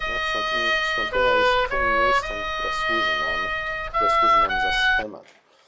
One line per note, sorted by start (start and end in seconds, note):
0.00 1.11 D#5
1.11 1.67 B4
1.70 2.21 C#5
2.21 3.90 D#5
3.93 4.49 E5
4.49 5.03 F#5